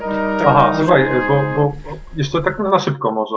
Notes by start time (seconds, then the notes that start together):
0.00 G3 D#4 A#4 D#5
0.85 G#3 G#4 C5